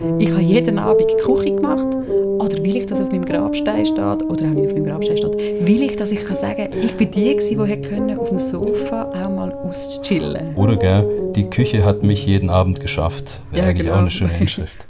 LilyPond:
\new Staff \with { instrumentName = "tuba" } { \time 4/4 \tempo 4 = 145 e2 a4 g4 | c'4 g2 c'4 | d'4 dis'2 g4 | gis2.~ gis16 cis'8.~ |
cis'16 fis4 gis4 cis4 c'8 ais16~ | ais16 c'8 gis8 cis'2~ cis'8.~ | cis'4. c'8 ais8 gis8 fis4 | gis4 cis2. | }